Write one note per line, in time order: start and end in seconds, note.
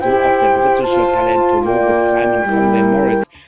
0.00 0.81 E4
0.00 0.83 G4
0.00 1.63 C5
0.00 0.81 G5
0.81 1.62 F4
0.81 2.44 F4
0.81 1.63 A5
1.62 2.42 A#3
1.62 2.48 D5
1.62 3.24 G5
2.42 3.23 G3
2.42 3.24 E4
2.48 3.24 A#4